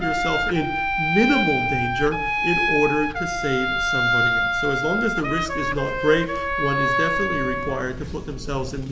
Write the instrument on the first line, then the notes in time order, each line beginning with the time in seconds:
oboe
0.00 F5
0.53 G5
2.11 G#5
3.14 F5
5.22 D#5
5.48 C#5
5.76 C5
6.27 C#5